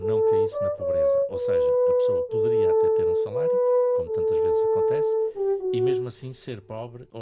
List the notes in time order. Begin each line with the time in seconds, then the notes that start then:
0.00 A4
0.52 D5
0.78 C#5
1.29 B4
2.29 A4
3.30 B4
4.06 A4
5.35 G4
5.59 F#4